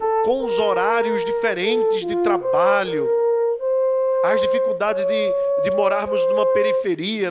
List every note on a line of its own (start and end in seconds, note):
0.00 0.36 A4
0.39 1.59 A#4
1.62 2.01 A4
2.01 2.41 F4
2.41 2.81 C5
2.84 3.59 A#4
3.59 4.80 C5
4.84 6.05 C#5
6.05 6.85 C5